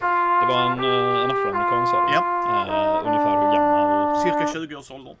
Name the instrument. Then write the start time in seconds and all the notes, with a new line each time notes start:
trombone
0.01 F4
0.77 G4
1.53 F4
2.67 D#4
3.03 D4